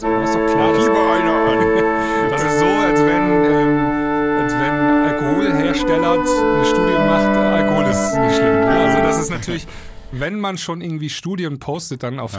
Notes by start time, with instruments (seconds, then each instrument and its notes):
0.00 bassoon A3, clarinet E4, oboe A4, flute C#5
2.32 bassoon D3, clarinet D4, flute F#5
4.63 bassoon D4
5.22 bassoon C#4
5.78 bassoon B3, oboe B4
6.34 bassoon A3
6.90 flute E5
6.96 bassoon G3
8.10 bassoon A3, clarinet C#4, oboe A4
8.66 oboe G4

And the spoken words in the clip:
So, na, ist doch klar, dass, Hieb mal einer an. das ist so, als wenn ähm, als wenn Alkoholhersteller eine Studie macht, äh, Alkohol ist nicht schlimm. Ja? Also das ist natürlich, wenn man schon irgendwie Studien postet dann auf Ja.